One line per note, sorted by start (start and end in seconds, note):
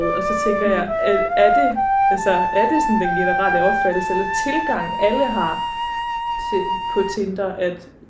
0.00 0.84 D5
0.86 1.29 E5
1.29 1.73 F5
1.75 2.16 G5
2.16 3.03 A5
3.03 3.89 G5
3.89 4.76 A5
4.77 7.16 A#5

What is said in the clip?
Og så tænker jeg, er, er det altså, er det sådan den generelle opfattelse, eller tilgang alle har til, på Tinder, at